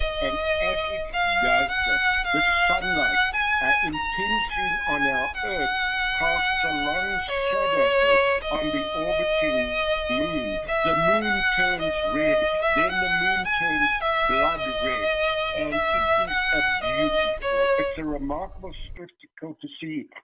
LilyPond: \new Staff \with { instrumentName = "violin" } { \time 4/4 \tempo 4 = 107 dis''2 f''4 fis''4 | f''4 fis''4 gis''4 ais''4 | gis''4. fis''2~ fis''8~ | fis''4 cis''2 dis''4~ |
dis''2. e''4 | fis''4 dis''4. e''8 fis''4 | gis''4 e''4 dis''2 | e''4 fis''4 dis''4 cis''4 | }